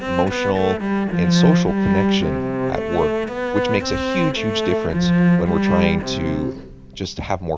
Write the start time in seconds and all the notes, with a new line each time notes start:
0.00 C4
0.28 B3
0.57 A3
0.80 G3
1.12 F3
1.66 G3
2.20 C3
2.73 A3
3.28 B3
3.80 C4
4.34 A3
4.93 F3
5.45 G3
6.01 C3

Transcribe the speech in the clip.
emotional and social connection at work, which makes a huge, huge difference when we're trying to just have more